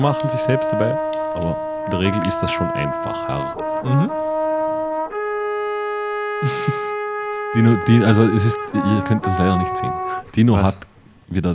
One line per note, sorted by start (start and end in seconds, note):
0.00 2.03 D#4
2.03 3.57 E4
3.58 3.84 D#4
3.84 4.07 C#4
4.07 5.10 D#4
5.10 8.69 G#4
8.70 9.22 C#4
9.22 10.24 F#4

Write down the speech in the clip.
machen, sich selbst dabei, aber in der Regel ist das schon einfacher. Mhm. Dino, die, also es ist, ihr könnt uns leider nicht sehen. Dino Was? hat wieder